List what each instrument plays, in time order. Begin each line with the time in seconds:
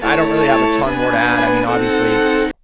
0.00 cello A3, viola E4, violin C#5 A5
0.83 cello B3, viola D4, violin B4 G#5
1.65 cello C4, violin A4 F#5
1.72 viola D#4